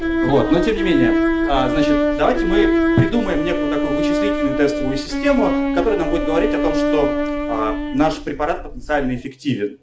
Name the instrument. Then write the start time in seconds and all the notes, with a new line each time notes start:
viola
0.00 E4
0.32 D#4
0.76 E4
1.53 D4
2.35 E4
3.12 D4
5.10 C#4
5.86 D4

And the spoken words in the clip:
Вот. Но тем не менее, а, значит, давайте мы придумаем некую такую вычислительную тестовую систему, которая нам будет говорить о том, что а, наш препарат потенциально эффективен.